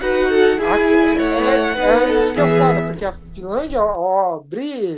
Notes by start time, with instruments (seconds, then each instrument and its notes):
0.00 cello D#4, viola F#4, violin B4 F#5
0.29 violin A4
0.57 cello E4, viola E4, violin G#4 G#5
1.17 cello A3, violin C#5 F#5
1.74 cello B3, viola D#4, violin B4
2.07 violin A4
2.34 cello E3, viola B3, violin G#4 E5